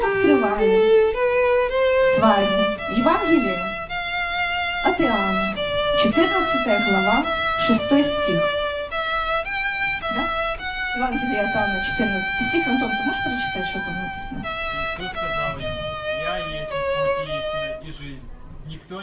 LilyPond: \new Staff \with { instrumentName = "violin" } { \time 4/4 \tempo 4 = 108 g'4 a'4 b'4 c''4 | d''4 e''2 f''4~ | f''4 e''4 d''4 e''4 | f''4 e''4 d''2 |
e''4 g''4 e''4 fis''4 | g''1~ | g''2 e''4 fis''16 e''8. | dis''2 cis''4 dis''4 | }